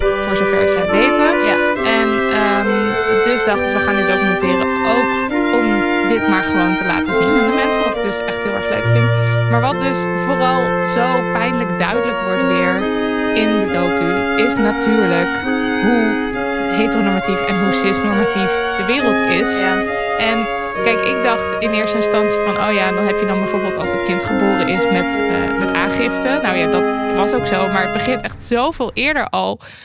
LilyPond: <<
  \new Staff \with { instrumentName = "violin" } { \time 4/4 \tempo 4 = 68 d''2 e''4 fis''4 | g''4 a''4 f''4 g''4 | f''8 dis''8 d''2 c''4~ | c''4. cis''4 dis''4 f''8~ |
f''8 fis''2 f''4.~ | f''8 fis''4 gis''8 fis''8 f''4 dis''8~ | dis''2. f''4~ | f''4 dis''2 f''4 | }
  \new Staff \with { instrumentName = "trumpet" } { \time 4/4 b'4 a'8 b'8 c''2 | d''4 c''4 ais'2 | c''4 ais'2 a'4~ | a'4. ais'4 gis'4.~ |
gis'8 ais'4 gis'2 cis''8~ | cis''4. dis''4. cis''4~ | cis''8 c''2~ c''8 ais'8 a'8 | ais'2 gis'2 | }
  \new Staff \with { instrumentName = "clarinet" } { \time 4/4 g'4 f'4 g'4 a'4 | g'2 f'4 dis'4 | c'4 f'2.~ | f'2~ f'8 dis'4 cis'8~ |
cis'4. dis'4 cis'4 gis'8~ | gis'8 ais'4 gis'2 ais'8~ | ais'8 gis'2 fis'8 f'8 dis'8 | cis'2 c'4 gis4 | }
  \new Staff \with { instrumentName = "tuba" } { \time 4/4 g4 d'4 c'4 b16 a8. | b4 c'4 d'4 dis'4 | a4 ais4 ais,4 f4~ | f4. ais8 c'4. cis'8~ |
cis'8 ais4 c'4 cis'4. | c'8 ais4 c'4 cis'4 fis8~ | fis8 gis2~ gis8 cis'8 c'8 | ais8 gis8 fis4 gis4 cis4 | }
>>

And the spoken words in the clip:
voor zover zij weten. Ja. En ehm, dus dachten ze, we gaan dit documenteren ook om dit maar gewoon te laten zien aan de Mhm. mensen, wat ik dus echt heel erg leuk vind. Maar wat dus vooral zo pijnlijk duidelijk wordt weer in de docu, is natuurlijk hoe heteronormatief en hoe cisnormatief de wereld is. ja. En kijk, ik dacht in eerste instantie van, oh ja, dan heb je dan bijvoorbeeld als het kind geboren is met, eh, met aangifte. Nou ja, dat was ook zo, maar het begint echt zoveel eerder al.